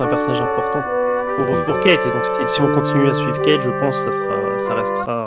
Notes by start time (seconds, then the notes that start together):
0.00 D4 F#4 A4 D5
0.41 C#4
0.84 B3 B4
1.27 G4
1.67 F#3 A4 C5
2.57 D3
3.35 G3 G4
4.20 B4
4.65 F4